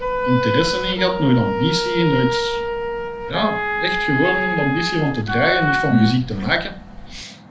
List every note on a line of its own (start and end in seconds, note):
0.00 0.95 B4
0.96 3.33 A#4
3.33 5.23 G#4
5.26 6.22 F#4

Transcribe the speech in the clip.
interesse in gehad, nooit ambitie, nooit... Ja, echt gewoon de ambitie van te draaien, niet van Mm. muziek te maken.